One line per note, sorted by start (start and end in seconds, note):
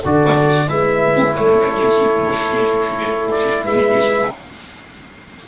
0.00 0.69 D3
0.00 0.67 F#4
0.00 0.66 A4
0.00 0.69 D5
0.67 1.35 G#3
0.67 4.30 E4
0.67 1.35 B4
0.67 1.34 E5
1.35 3.66 A3
1.35 3.64 A4
1.35 3.30 C#5
3.30 3.63 D5
3.64 4.31 G#3
3.64 4.30 B4
3.64 4.31 E5